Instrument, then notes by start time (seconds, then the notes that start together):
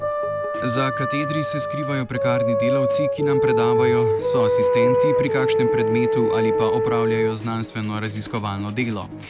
horn
0.00 D5
2.12 C#5
3.17 A4
4.21 B4
5.25 A4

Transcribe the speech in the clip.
Za katedri se skrivajo prekarni delavci, ki nam predavajo, so asistenti pri kakšnem predmetu ali pa opravljajo znanstveno raziskovalno delo.